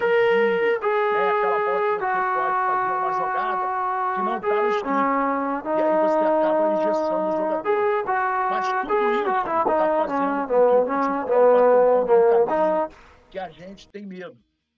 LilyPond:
\new Staff \with { instrumentName = "trombone" } { \time 4/4 \tempo 4 = 149 ais'2 gis'2~ | gis'4 fis'2.~ | fis'2. gis'4 | cis'2 dis'2~ |
dis'2. gis'4 | fis'2 gis'4 fis'8 e'8 | dis'4 cis'4 b4 cis'4 | b2 ais4 dis'4 | }